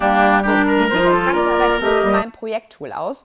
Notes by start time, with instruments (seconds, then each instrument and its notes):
0.00 bassoon G3, clarinet A#3, oboe D4, flute G4
0.42 clarinet D4, oboe G4, flute A#4
0.67 oboe A#4
0.89 bassoon F3, clarinet F4, flute C5
1.12 oboe A4
1.32 bassoon A#3, oboe A#4, flute D5
1.80 bassoon A3, clarinet G4, flute D#5
2.03 bassoon G3